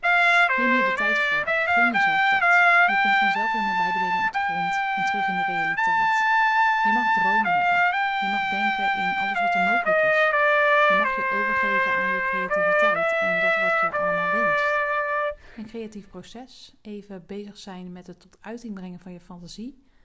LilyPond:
\new Staff \with { instrumentName = "trumpet" } { \time 4/4 \tempo 4 = 125 f''4 c''4 d''4 e''8 f''8 | g''4 f''4 g''4 a''4~ | a''4 g''2. | a''2.~ a''8 f''8~ |
f''8 g''2. f''8~ | f''8 dis''4 d''4. c''4~ | c''2 d''4 e''4~ | e''4 d''2. | }